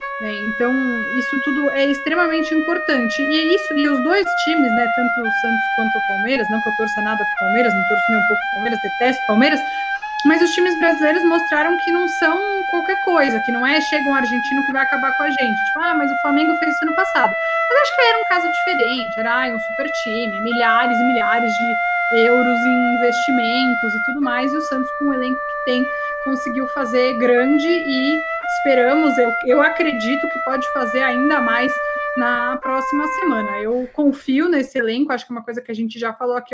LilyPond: \new Staff \with { instrumentName = "trumpet" } { \time 4/4 \tempo 4 = 57 cis''2 dis''2 | f''4 g''4 gis''4 f''4 | g''4. gis''4. g''4~ | g''4 gis''4 g''4 f''4 |
e''4 f''4 e''4. f''8~ | f''2. d''4~ | d''2 e''4 f''4 | e''4 d''2 c''4 | }